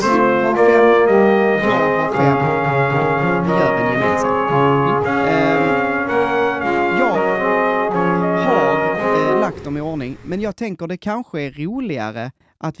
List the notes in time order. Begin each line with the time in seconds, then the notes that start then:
0.00 A3 C4 F4 C5
0.55 A#3 D5
1.06 G3 G4 D#5
1.60 G#3 C4 G#4
2.13 C#3 C#4 F5
2.43 D#3
2.65 C#3
2.93 D#3
3.20 F3
3.44 F#3 A#4 D#5
3.97 G#3 C4 G#4
4.22 C#5
4.49 C#3 F4
5.04 C#4 F5
5.51 C4
6.05 A#3 A#4 F#5
6.59 G#3 F4 F5
7.11 F#3 A#4 D#5
7.37 C4 G#4
7.92 F3 C#4 C#5
8.21 D#5
8.44 F#3 A#4
8.97 G#3 C4 G#4
9.23 F#4